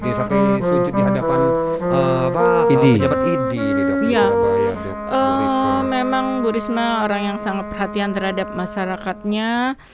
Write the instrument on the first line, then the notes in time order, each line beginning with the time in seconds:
bassoon
0.01 G#3
0.29 G3
0.59 F3
0.92 G3
1.19 E3
1.79 F3
2.37 A#3
2.98 C4
3.55 C#4
4.13 A#3
4.73 G#3